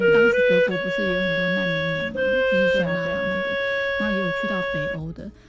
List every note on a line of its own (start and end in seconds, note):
0.00 0.33 A#4
0.33 0.69 B4
0.69 2.12 C#5
2.14 2.85 C5
2.85 4.99 C#5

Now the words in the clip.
当时德国不是也有很多难民营嘛，嗯、就是收纳他们的。然后也有去到北欧的。